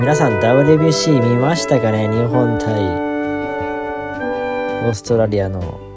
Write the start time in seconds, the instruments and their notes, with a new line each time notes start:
0.00 tuba A3, trombone D#4, horn F#4, trumpet B4
0.75 tuba G3, trombone E4, horn B4, trumpet E5
1.53 tuba C#4, horn A4
2.27 tuba D4, trombone D4, trumpet F#5
3.42 tuba C#4
4.19 tuba B3, horn B4, trumpet G5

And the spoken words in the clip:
皆さん、WBC 見ましたかね？日本対オーストラリアの